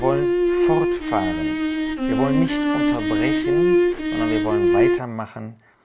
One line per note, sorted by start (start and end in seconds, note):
0.00 0.99 F4
1.00 1.97 D#4
1.97 2.47 C4
2.48 2.98 D4
2.98 3.43 D#4
3.43 3.93 F4
3.98 4.48 D#4
4.49 4.98 F4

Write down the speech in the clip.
wollen fortfahren. Wir wollen nicht unterbrechen, sondern wir wollen weitermachen